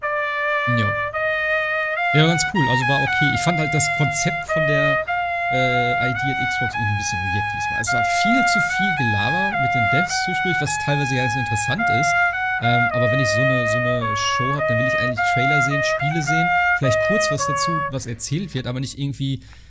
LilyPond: \new Staff \with { instrumentName = "trumpet" } { \time 4/4 \tempo 4 = 107 d''2 dis''4. f''8 | fis''8 ais''8 gis''8 fis''8 f''2 | dis''4 f''2 fis''4 | gis''2 f''4. fis''8 |
gis''4 f''4 fis''4 gis''4~ | gis''4 f''4 fis''8 f''8 dis''4~ | dis''4 cis''4 dis''4 f''4 | dis''8 f''16 fis''16 f''4 dis''4 cis''4 | }